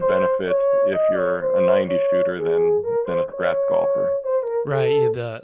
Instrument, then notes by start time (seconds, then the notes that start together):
horn
0.00 C5
0.46 C#5
0.93 D#5
1.15 C#5
1.41 C5
1.86 C#5
2.37 G#4
2.83 A#4
3.05 C5
3.30 C#5
4.23 C5
4.42 A#4
4.70 A4